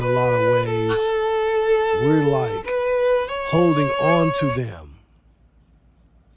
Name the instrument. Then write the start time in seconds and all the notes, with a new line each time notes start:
violin
0.00 B4
0.65 A4
2.65 B4
3.27 C#5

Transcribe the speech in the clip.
a lot of ways we're like holding on to them.